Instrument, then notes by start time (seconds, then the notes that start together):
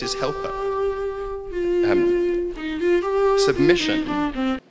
viola
0.01 G4
1.51 F4
2.57 D#4
2.80 F4
3.02 G4
3.56 F4
3.79 D#4
4.07 D4
4.34 C4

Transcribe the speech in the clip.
his helper. Um, submission